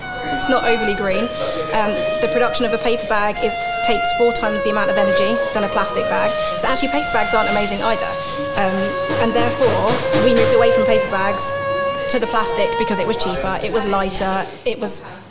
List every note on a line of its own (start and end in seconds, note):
0.00 1.11 F#5
1.12 3.33 D#5
3.33 4.43 F5
4.43 5.54 C#5
5.54 6.64 D#5
6.64 7.75 F5
7.80 10.02 C#5
10.02 11.09 C5
11.09 12.20 C#5
12.22 13.33 A#4